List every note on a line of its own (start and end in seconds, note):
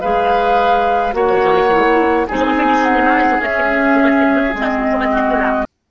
0.00 1.13 G#3
0.00 1.12 G#4
0.00 1.13 B4
0.00 1.13 F5
1.12 2.26 A#3
1.12 1.69 F#4
1.12 2.27 C#5
1.12 2.27 F#5
1.70 2.26 E4
2.27 3.40 C4
2.27 3.40 D#4
2.27 5.10 G#4
2.27 2.83 G#5
2.83 3.40 F#5
3.40 4.53 C#4
3.40 4.54 C#4
3.40 4.55 E5
4.54 5.65 G#3
4.54 5.65 C4
4.54 5.65 D#5
5.11 5.65 F#4